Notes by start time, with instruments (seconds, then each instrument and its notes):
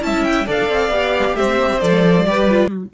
0.00 cello C#4, viola E4, violin E5 A5
0.24 violin G5
0.46 cello D4, viola A4, violin D5 F5
0.69 cello C4
0.89 cello B3, viola G4
1.36 cello C4, violin C5 E5
1.80 cello F3, viola A4, violin D5
2.26 cello G3, viola G4, violin B4
2.49 viola F4